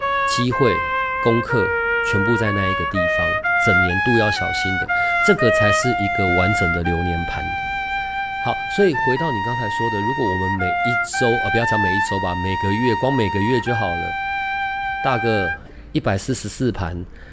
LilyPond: \new Staff \with { instrumentName = "trumpet" } { \time 4/4 \tempo 4 = 123 cis''4 c''2 ais'4~ | ais'4 cis''4 dis''4 f''4 | gis''4 fis''4 f''4 dis''4 | f''2 g''2~ |
g''2~ g''16 a''8 ais''4~ ais''16~ | ais''4.~ ais''16 f''4 g''4 a''16~ | a''8. ais''2.~ ais''16 | g''1 | }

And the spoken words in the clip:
机会、功课，全部在那一个地方，整年度要小心的，这个才是一个完整的流年盘。好，所以回到你刚才说的，如果我们每一周，呃，不要讲每一周吧，每个月，光每个月就好了。大个一百四十四盘，